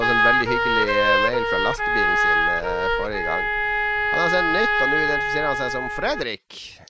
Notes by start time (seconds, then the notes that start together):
0.00 G#4
0.45 A#4
0.86 C5
1.32 A#4
1.78 G#4
2.62 A#4
3.12 G#4